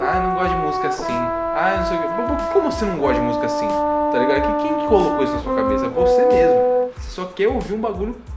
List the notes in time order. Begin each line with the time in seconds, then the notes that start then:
0.00 F#4
1.01 E4
2.98 D4
5.43 C4
5.92 B3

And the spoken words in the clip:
Ai, não gosto de música assim. Ai, não sei o quê. Como você não gosta de música assim? Tá ligado? Que- Quem que colocou isso na sua cabeça? Você mesmo. Você só quer ouvir um bagulho